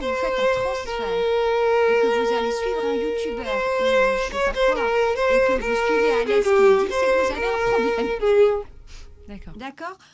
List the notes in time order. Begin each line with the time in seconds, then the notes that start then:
0.00 C5
0.85 A#4
3.44 C5
4.31 C#5
4.54 C5
4.75 A#4
5.16 C5
5.61 A#4
6.26 G#4
6.44 G4
6.90 C5
7.35 A#4
8.19 G#4